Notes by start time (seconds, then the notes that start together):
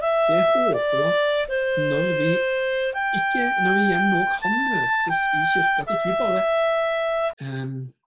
0.00 E5
0.73 D5
1.48 C5
2.93 G5
4.41 A5
5.09 G5
5.86 E5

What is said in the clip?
Så jeg håper jo at når vi ikke, når vi igjen nå kan møtes i kirka, at ikke vi bare um,